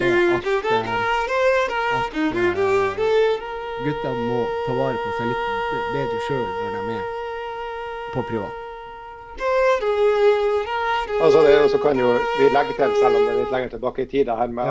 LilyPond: \new Staff \with { instrumentName = "violin" } { \time 4/4 \tempo 4 = 141 f'4 g'8 a'8 ais'4 c''4 | ais'4 dis'8 f'8 g'4 a'4 | ais'1~ | ais'1~ |
ais'1~ | ais'2 c''4 gis'4~ | gis'4 ais'4 gis'2 | ais'2 gis'2 | }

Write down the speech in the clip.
det at, uh, at uh, gutta må ta vare på seg litt bedre sjøl når de er på privaten? Altså det, så kan jo vi legge til, selv om det er litt lenger tilbake i tid, her med